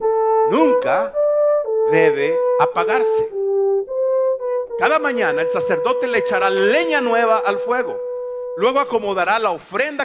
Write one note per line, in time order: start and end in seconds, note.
0.01 0.56 A4
0.56 0.81 B4
0.81 1.08 C#5
1.13 1.64 D5
1.64 2.17 A4
2.17 2.72 B4
2.74 3.30 A4
3.30 3.85 G4
3.87 4.39 C5
4.39 4.66 B4
4.69 4.96 A#4
4.96 9.63 B4